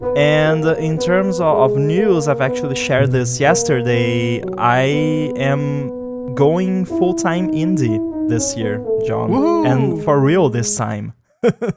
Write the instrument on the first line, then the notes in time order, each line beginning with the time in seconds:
tuba
0.01 B3
0.47 A#3
0.97 B3
1.49 G#3
1.96 A#3
2.45 B3
2.96 B2
3.45 A#3
3.92 B3
4.41 F#3
4.90 B3
6.90 E4
7.37 D#4
7.86 E4
8.11 D#4
8.37 C#4
8.60 B3
8.84 A3
9.33 G#3